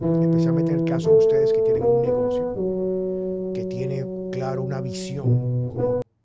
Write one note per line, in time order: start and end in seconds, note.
0.00 1.03 E3
1.03 1.80 A3
1.81 2.05 A#3
2.05 2.55 B3
2.55 5.24 F#3
5.24 5.75 B2
5.77 6.02 B3